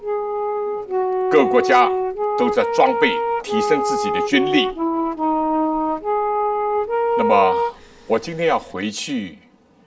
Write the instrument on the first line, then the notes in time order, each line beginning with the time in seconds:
saxophone
0.00 G#4
0.85 F#4
2.13 G#4
2.56 A#4
3.46 G#4
4.29 F#4
4.73 E4
5.14 D#4
6.00 G#4
6.86 A#4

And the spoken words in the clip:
各个国家都在装备、提升自己的军力。那么，我今天要回去